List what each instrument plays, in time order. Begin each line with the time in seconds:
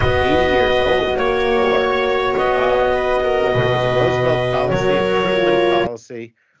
0.00 double bass B3, horn F#4, viola B4, clarinet D#5
1.16 double bass A#3, clarinet C#5, viola C#5
2.37 double bass B3, clarinet D#5
2.91 viola B4
3.24 viola A#4
3.52 double bass B2, viola B4
4.69 double bass F#3, viola A#4, clarinet C#5
5.31 horn F4